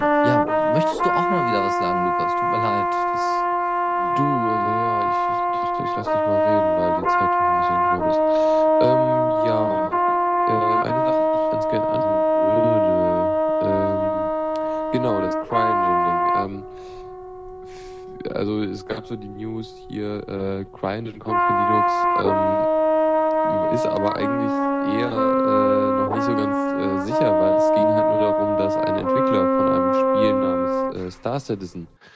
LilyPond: \new Staff \with { instrumentName = "trombone" } { \time 4/4 \tempo 4 = 62 d'8 dis'8 f'2.~ | f'2~ f'16 dis'4 f'8.~ | f'16 dis'2 f'4 dis'8.~ | dis'1 |
f'4 fis'2.~ | fis'2 f'4 dis'4~ | dis'4 cis'4 c'4 cis'4 | dis'2 c'2 | }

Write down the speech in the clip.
ja, möchtest du auch mal wieder was sagen, Lukas? Tut mir leid. Das Du, naja, ich dachte, ich lass dich mal reden, weil die Zeit doch ein bisschen knapp ist. Ähm, ja, äh, eine Sache, die ich ganz gerne ansehen würde, ähm, Genau, das CryEngine-Ding. Ähm, also es gab so die News hier, äh, CryEngine kommt für Linux, ähm, ist aber eigentlich eher äh, noch nicht so ganz äh, sicher, weil es ging halt nur darum, dass ein Entwickler von einem Spiel namens äh, Star Citizen